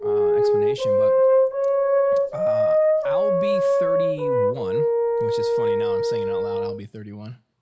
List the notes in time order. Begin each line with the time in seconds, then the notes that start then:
0.00 G#4
0.78 C5
1.51 C#5
2.31 D#5
3.02 C#5
4.17 B4
4.56 A#4